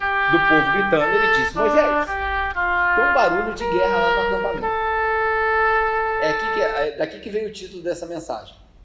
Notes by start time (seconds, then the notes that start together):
0.00 G4
0.99 A4
1.55 D4
2.06 G4
2.54 F4
3.59 A#4
4.61 A4